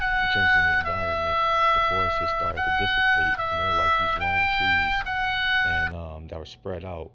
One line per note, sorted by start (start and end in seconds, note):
0.00 0.84 F#5
0.84 2.53 E5
2.56 3.37 F#5
3.37 4.19 E5
4.19 5.04 G5
5.05 5.90 F#5